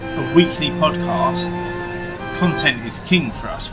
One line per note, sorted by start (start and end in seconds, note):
0.00 0.55 C4
0.00 0.55 E4
0.00 2.72 C5
0.00 0.54 G5
0.54 1.63 F3
0.54 2.17 F4
0.54 2.18 A5
1.63 2.17 F4
2.17 2.72 E4
2.17 2.72 G4
2.17 2.72 G5